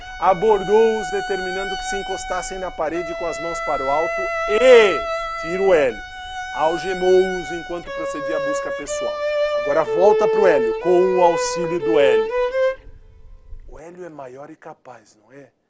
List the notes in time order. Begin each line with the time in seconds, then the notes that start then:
0.00 F#5
2.92 E5
5.89 F#5
7.86 C#5
8.86 D5
9.84 A4
10.80 B4
11.80 A4
12.29 B4
12.51 C5